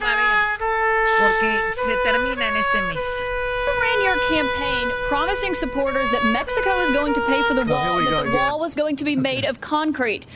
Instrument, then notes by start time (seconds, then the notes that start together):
oboe
0.00 G#4
0.59 A4
1.76 B4
2.35 C#5
2.94 B4
5.85 C#5
6.46 B4
7.06 A#4
7.66 D#5
8.24 C#5